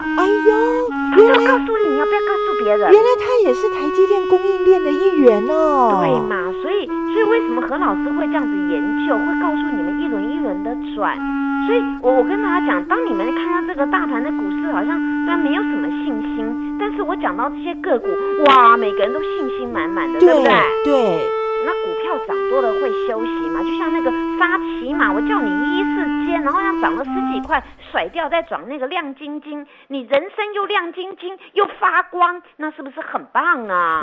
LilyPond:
\new Staff \with { instrumentName = "clarinet" } { \time 4/4 \tempo 4 = 70 dis'4 cis'4 gis'2 | fis'1 | e'4 d'2.~ | d'4 cis'4 d'4 e'4 |
d'1~ | d'4 g'2 e'4 | a'2 g'4 e'4~ | e'4 d'2 e'8 c'8 | }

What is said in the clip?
哎呦，偷偷告诉你，要不要告诉别人？原来它也是台积电供应链的一员哦，对？嘛？所以，所以为什么何老师会这样子研究，会告诉你们一轮一轮的转？所以我我跟大家讲，当你们看到这个大盘的股市好像虽然没有什么信心，但是我讲到这些个股，哇，每个人都信心满满的，对不对？对，那股票涨多了会休息嘛？就像那个沙琪玛，我叫你一四接，然后让涨了十几块，甩掉再涨那个亮晶晶，你人生又亮晶晶又发光，那是不是很棒啊？